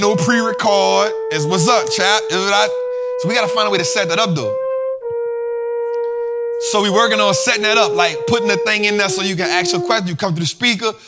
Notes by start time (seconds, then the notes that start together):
0.00 B4
0.63 A4
2.53 B4
4.39 C5
5.01 A#4
6.88 C5
7.51 G#4
8.11 A#4
8.76 G#4
9.05 F#4
9.40 F4